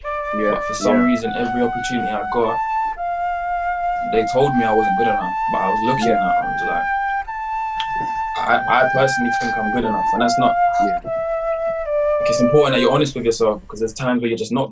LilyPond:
\new Staff \with { instrumentName = "flute" } { \time 4/4 \tempo 4 = 147 d''2 e''4 fis''4~ | fis''2 a''4~ a''16 f''8.~ | f''2~ f''8. g''4~ g''16~ | g''8. a''2 f''4 g''16~ |
g''4.~ g''16 a''2~ a''16~ | a''8. g''2.~ g''16 | a''4 f''2 e''4~ | e''4 d''2 c''4 | }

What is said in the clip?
Yeah. But for some yeah. reason, every opportunity I got, they told me I wasn't good enough. But I was looking Yeah. at, it, I was like, I, I personally think I'm good enough, and that's not. Yeah. Like it's important that you're honest with yourself because there's times where you're just not